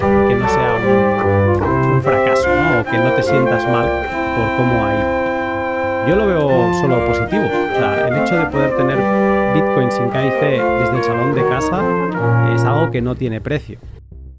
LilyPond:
<<
  \new Staff \with { instrumentName = "trumpet" } { \time 4/4 \tempo 4 = 148 d''1 | c''4 e''4 f''4 g''4 | f''8 g''2.~ g''8~ | g''1 |
a''4 f''4 g''2 | f''4 dis''8 d''2~ d''8~ | d''4 dis''4 f''4 cis''8 c''8 | cis''4 c''4 ais'2 | }
  \new Staff \with { instrumentName = "horn" } { \time 4/4 b'4 a'8 b'8 c''4 b'4 | g'4 c''4. b'8 c''4~ | c''4 d''4 c''2~ | c''1~ |
c''4 d''4 ais'4 dis''4~ | dis''8 d''8 c''4 b'2~ | b'4 c''2 ais'4~ | ais'4 a'4 f'2 | }
  \new Staff \with { instrumentName = "saxophone" } { \time 4/4 g'4 a'4 g'4. f'8 | e'4 g'4 f'4 e'4 | f'2 e'2~ | e'1 |
f'2 dis'8 f'8 g'4 | c'8 d'8 dis'8 f'8 g'2~ | g'2 f'2 | fis'8 dis'8 c'8 cis'16 dis'16 cis'2 | }
  \new Staff \with { instrumentName = "double bass" } { \time 4/4 g4 fis4 g4 g,4 | c4 c'4 d'4 c'8 ais8 | a4 ais4 c'2~ | c'1 |
f4 ais4 dis'8 d'8 c'8 ais8 | a8 b8 c'4 g2~ | g4 c'8 ais8 a4 ais4 | dis4 f4 ais,2 | }
>>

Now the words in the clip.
que no sea un, fracaso, ¿no? O que no te sientas mal por cómo ha ido. Yo lo veo solo positivo. O sea, el hecho de poder tener Bitcoin sin KIC desde el salón de casa es algo que no tiene precio.